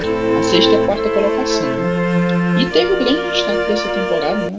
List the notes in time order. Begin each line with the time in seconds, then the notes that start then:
0.00 A2 C4 E4 A4
0.91 A3 E4 A4 C5
1.77 F3 F4
2.69 A#3 A#4 D5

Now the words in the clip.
a sexta e a quarta colocação, né? E teve o grande destaque dessa temporada, né?